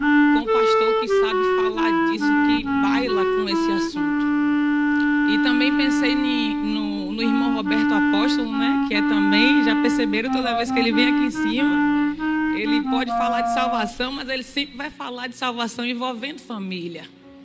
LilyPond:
\new Staff \with { instrumentName = "clarinet" } { \time 4/4 \tempo 4 = 138 d'4 a'4. g'8 fis'4 | e'4 d'4 cis'4 fis'4 | e'4 d'2.~ | d'1~ |
d'8 cis'4 d'2 cis'8~ | cis'8 d'2. c'8 | ais8 c'8 d'4 dis'8 d'4. | dis'4 d'8 c'8 ais2 | }